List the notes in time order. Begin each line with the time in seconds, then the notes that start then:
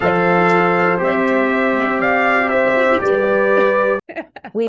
0.00 F3 A4 C5 F5
0.98 C4 G4 E5
1.99 D5 F5
2.48 C5 E5
3.00 G3 B4 D5